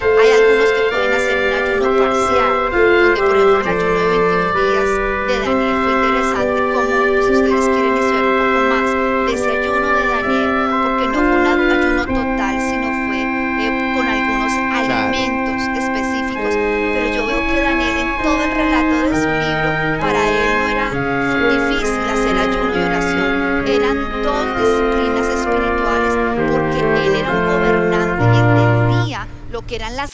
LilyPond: <<
  \new Staff \with { instrumentName = "oboe" } { \time 4/4 \tempo 4 = 66 f''2 e''4 f''8 e''8 | d''2 e''4 d''4~ | d''16 e''2 d''4 e''8.~ | e''16 f''4 g''2~ g''8.~ |
g''2 gis''2~ | gis''4 g''4 gis''4 f''4 | dis''4 f''4 dis''2 | d''4 c''2 ais'4 | }
  \new Staff \with { instrumentName = "trumpet" } { \time 4/4 c''4 d''4 c''2~ | c''4 b'4 c''4 d''4~ | d''16 c''2 d''4. c''16~ | c''8. b'8 c''2~ c''8.~ |
c''2. cis''4 | c''4 ais'4 c''4 gis'4~ | gis'2~ gis'8. fis'16 f'4~ | f'4 g'4 f'2 | }
  \new Staff \with { instrumentName = "viola" } { \time 4/4 a'4 g'2 f'8 g'8 | a'4 g'2.~ | g'1~ | g'16 f'4 e'2~ e'8.~ |
e'2 dis'4 e'4 | dis'2. cis'4 | c'4 cis'4. c'4.~ | c'8 ais4 a16 g16 a4 d'4 | }
  \new Staff \with { instrumentName = "tuba" } { \time 4/4 a4 b4 c'8 b8 a8 g8 | f4 g4 c'4 b4 | c'2~ c'16 b4 c'8.~ | c'16 d'4 c'2~ c'8.~ |
c'2 gis4 cis'4 | dis'4 dis4 gis4 cis8 ais8 | gis8 fis8 f8 fis8 gis4 a4 | ais4 dis4 f4 ais,4 | }
>>